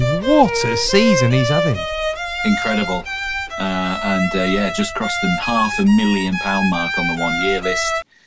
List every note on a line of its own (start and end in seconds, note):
0.00 0.20 D5
0.22 0.43 C5
0.43 0.87 A#4
0.87 1.30 C5
1.30 1.73 D5
1.74 2.15 D#5
2.15 3.02 F5
3.05 3.48 G5
3.49 5.00 E5
5.00 5.41 F5
5.41 5.85 G#5
5.86 6.29 A#5
6.32 6.73 G#5
6.73 7.16 G5
7.16 7.60 F5
7.62 8.02 E5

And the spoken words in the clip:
What a season he's having. Incredible. Uh, and uh, yeah, just crossed the half a million pound mark on the one year list.